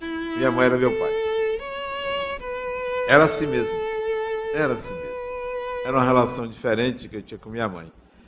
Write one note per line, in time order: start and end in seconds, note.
0.00 0.80 E4
0.83 1.59 A4
1.59 2.39 C#5
2.39 3.19 B4
3.21 4.81 A4
4.83 6.40 B4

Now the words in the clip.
minha mãe era meu pai. Era assim mesmo. Era assim mesmo. Era uma relação diferente que eu tinha com minha mãe.